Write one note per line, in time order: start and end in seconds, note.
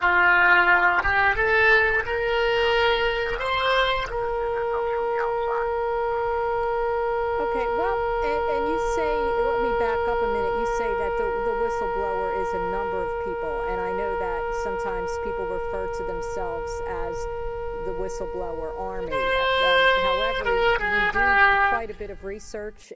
0.01 1.02 F4
1.02 1.35 G4
1.35 2.03 A4
2.06 3.39 A#4
3.39 4.07 C5
4.09 19.09 A#4
19.10 20.44 C5
20.44 20.78 A#4
20.79 21.13 G#4
21.13 21.82 G4